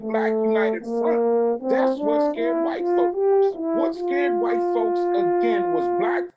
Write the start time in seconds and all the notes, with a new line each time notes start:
0.00 A3
0.80 A#3
1.59 C4
1.96 D4
2.35 E4
2.75 F4
3.13 G4
3.54 E4
3.94 F4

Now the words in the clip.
Black United Front, that's what scared white folks. What scared white folks again was black